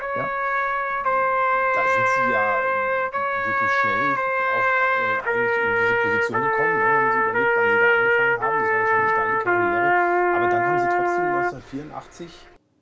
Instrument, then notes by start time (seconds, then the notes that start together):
trumpet
0.00 C#5
1.04 C5
3.12 C#5
4.16 C5
5.25 A#4
6.33 A4
7.33 A#4
8.41 A4
9.45 F4